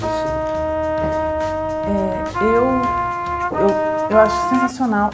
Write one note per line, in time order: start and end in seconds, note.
0.02 2.34 D#4
2.34 3.51 F4
3.53 4.11 D#4
4.11 4.70 F4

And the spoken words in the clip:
assim. É, eu, eu eu acho sensacional.